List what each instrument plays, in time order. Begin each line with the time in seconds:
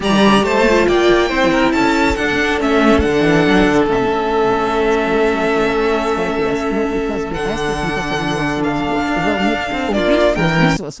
0.00 cello G3, viola G4, violin D5 A#5
0.43 cello A3, violin C5 A5
0.68 viola F4
0.87 cello A#3, violin D5 G5
1.28 cello C4, viola E4, violin C5
1.52 violin A#4
1.72 cello C#4, violin A4 A5
2.15 cello D4, viola D4, violin F#5
2.59 cello A3, viola C#4, violin E5
2.99 cello D3, viola D4, violin F#5
3.24 cello E3
3.46 cello F#3
3.67 cello D3
3.86 cello A3, viola C#4, violin E5
7.33 cello D3, viola D4, violin F#5
8.63 violin F5
9.06 cello D4
9.72 cello C4
9.91 cello A#3, violin F4 D5
10.35 cello E3, violin A#4 G5
10.58 viola C#4